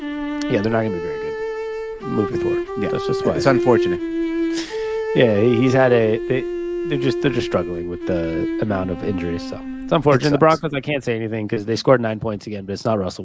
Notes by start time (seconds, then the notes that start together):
0.00 D4
0.66 A4
2.01 G4
2.32 F4
2.66 G4
3.33 F4
3.98 E4
4.69 A4
5.34 G4
6.02 F4
8.00 E4
8.67 C4